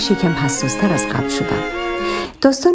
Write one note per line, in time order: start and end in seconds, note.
0.00 0.58 A#3
0.00 0.57 C#4
0.00 0.55 A#4
0.00 0.61 F#5
0.55 1.15 G#3
0.55 1.16 D#4
0.55 1.12 C5
0.61 1.13 G#5
1.13 1.41 C#4
1.13 1.44 C#4
1.13 1.73 G#4
1.13 2.26 F5
1.41 1.71 C4
1.41 1.69 D#4
1.70 1.98 A#3
1.70 2.26 F4
1.70 2.26 C#5
1.98 2.26 G#3